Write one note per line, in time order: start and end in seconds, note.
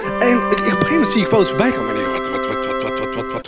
0.00 1.17 G3
0.00 3.40 G4
0.00 0.58 C5
0.00 1.17 D5
0.62 1.19 B4
1.18 3.42 C4
1.18 3.42 C5
1.18 3.42 E5